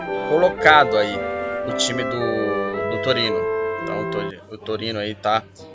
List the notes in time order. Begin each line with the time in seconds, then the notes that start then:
0.00 G3 D4 B4 G5
0.56 A3 A4 C5 F5
1.09 B3 G4 D5
1.63 C4 E5
1.91 C5
2.17 G3 B4 D5
2.70 G#3 E4 E5
3.24 A3 A4 C5
3.78 E3 G4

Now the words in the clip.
colocado aí, o time do, do Torino. Então o Torino aí tá